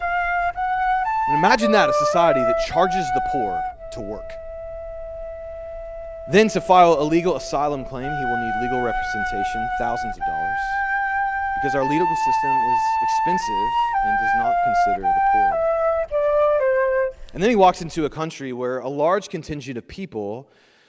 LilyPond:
\new Staff \with { instrumentName = "flute" } { \time 4/4 \tempo 4 = 112 f''4 fis''4 a''4 d''4 | e''4 fis''2 e''4~ | e''1~ | e''2. fis''4~ |
fis''2. g''4~ | g''2 a''2~ | a''4 ais''4 g''4 f''4 | g''4 e''4 d''4 c''4 | }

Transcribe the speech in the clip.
I mean, imagine that a society that charges the poor to work. Then, to file a legal asylum claim, he will need legal representation, thousands of dollars, because our legal system is expensive and does not consider the poor. And then he walks into a country where a large contingent of people